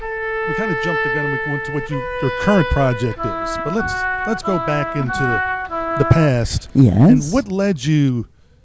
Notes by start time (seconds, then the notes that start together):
0.00 A4
1.90 B4
3.17 E4
3.77 F#4
4.43 E4
5.06 F#4
5.68 E4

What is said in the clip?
we kind of jumped the gun and we went to what you your current project is. But let's let's go back into the, the past. Yes. And what led you